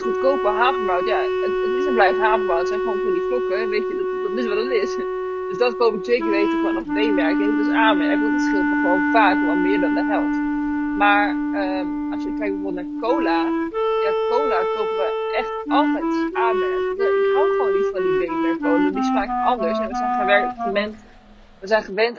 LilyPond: \new Staff \with { instrumentName = "clarinet" } { \time 4/4 \tempo 4 = 92 fis'1~ | fis'1~ | fis'4. e'4 d'4.~ | d'1~ |
d'1 | e'4 a'2. | d'8 e'8 fis'4 g'4. fis'8 | e'8 d'8 c'8 b8 a8 b4 ais16 gis16 | }